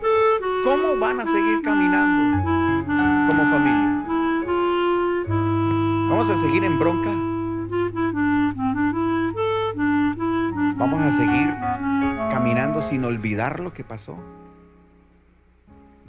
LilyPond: \new Staff \with { instrumentName = "clarinet" } { \time 4/4 \tempo 4 = 148 a'4 fis'2 e'4 | d'2 e'4 d'4~ | d'2 e'4 f'4~ | f'4 e'2.~ |
e'2. f'8 e'8 | d'4 c'8 d'8 e'4 a'4 | d'4 e'4 d'8 cis'8 d'4~ | d'8 b8 cis'4 a2 | }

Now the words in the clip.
¿Cómo van a seguir caminando como familia? ¿Vamos a seguir en bronca? ¿Vamos a seguir caminando sin olvidar lo que pasó?